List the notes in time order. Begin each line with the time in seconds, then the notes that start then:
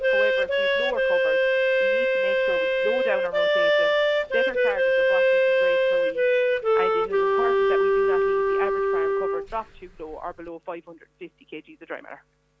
0.00 C5
0.48 C#5
0.94 C5
3.32 D5
4.29 C5
4.54 B4
4.75 C5
6.14 B4
6.62 A4
7.10 G4